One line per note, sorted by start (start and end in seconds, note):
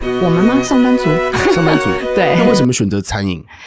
0.01 0.66 B2
0.01 0.66 B3
0.01 0.66 F#4
0.01 1.01 D#5
0.66 1.33 B3
0.66 2.65 F#4
0.66 1.33 B4
1.02 1.32 E5
1.32 2.01 A#3
1.32 2.02 C#5
1.32 1.99 F#5
2.00 2.65 B3
2.00 2.65 B4
2.00 2.65 D#5